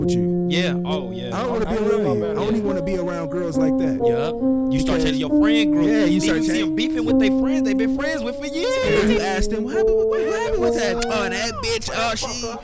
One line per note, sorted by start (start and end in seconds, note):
0.00 0.87 F3
0.87 1.75 F#3
1.76 2.64 G#3
2.64 3.52 C#4
3.53 3.97 C4
3.99 4.39 A#3
4.39 5.27 C4
5.29 6.17 D4
6.17 7.05 D#4
7.07 7.94 C4
7.94 8.82 C#4
8.82 9.71 G#3
9.71 10.58 A3
10.58 11.46 A#3